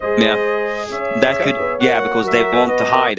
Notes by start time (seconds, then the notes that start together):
0.00 G#3 G#4 C5 D#5
0.89 C#4 C#5 E5
1.58 B3
1.79 A#3 F#4 F#5
2.21 F#3 A#4 E5
2.66 B3 B4 D#5
2.91 A#4